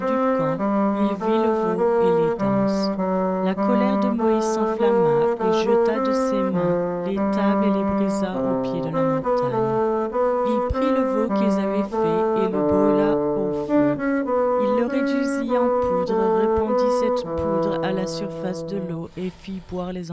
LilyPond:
\new Staff \with { instrumentName = "bassoon" } { \time 4/4 \tempo 4 = 101 c'4 g4 a4 ais4 | g4 fis4 g4 a4 | ais4 a8 ais8 c'4 f4 | g2 c4 c'8 b8 |
a4 b4 c'4 g4 | a4 d2 d'8 cis'8 | b4 cis'4 b4 a4 | b4 e2. | }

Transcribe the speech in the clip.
du camp, il vit le veau et les danses. La colère de Moïse s'enflamma et jeta de ses mains les tables et les brisa au pied de la montagne. Il prit le veau qu'ils avaient fait et le brûla au feu. Il le réduisit en poudre, répandit cette poudre à la surface de l'eau et fit boire les